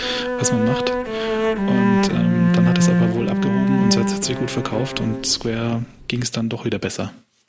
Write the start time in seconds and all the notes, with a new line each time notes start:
0.00 B3
1.05 A3
1.56 G3
2.11 F3
3.16 G3
4.22 C3